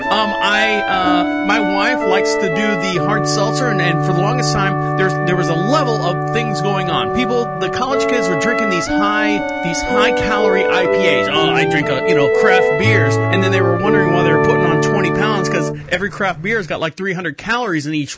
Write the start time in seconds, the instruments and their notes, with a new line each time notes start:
0.00 tuba C#4, trombone E4, horn A4, trumpet A5
0.52 trumpet G5
1.00 tuba D4, trumpet F#5
1.49 trombone D4
2.00 tuba A3, trumpet E5
2.47 trombone C#4
2.93 tuba D3, trombone F#4, trumpet D5
6.89 tuba F#3
7.87 tuba A3, trombone C#4, trumpet E5
8.86 tuba D4, trombone D4, trumpet F#5
9.36 tuba C#4
9.86 tuba B3, horn B4
10.36 tuba A3
10.83 tuba G3, trumpet E5
11.30 tuba E3, horn G4, trumpet F#5
11.56 trumpet G5
11.81 tuba A3, horn A4, trumpet E5
12.28 trombone B3
12.82 tuba A2, trombone C#4
13.30 horn G4
13.53 trumpet D5
13.79 tuba D3, trombone A3, horn F#4